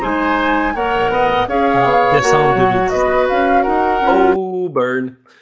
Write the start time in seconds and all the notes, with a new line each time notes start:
0.00 G#3 D#4 C5 G#5
0.74 A#3 A#4 C#5 F#5
1.09 B3 D#5
1.47 C#4 G#4 C#5 F5
1.84 B3
2.20 A#3 F#4 F#5
2.54 F#3
2.89 B3 B4 D#5
3.28 C#4 F5
3.62 D#4 A#4 F#5
4.01 C#4 F4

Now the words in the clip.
Là. Euh, mais... En décembre 2019. Oh, burn!